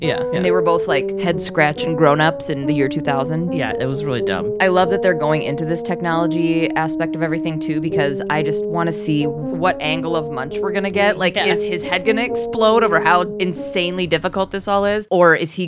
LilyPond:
\new Staff \with { instrumentName = "tuba" } { \time 4/4 \tempo 4 = 137 b4 a4 g4 fis4 | b4 cis'4 d'4 b4 | c'8 ais8 gis8 g8 gis4 ais4~ | ais2 dis'2~ |
dis'2 g4 gis4~ | gis4 ais8 c'8 cis'8 c'8 ais4 | gis4 fis4 gis4 cis'8 c'8 | ais4 gis2 cis'4 | }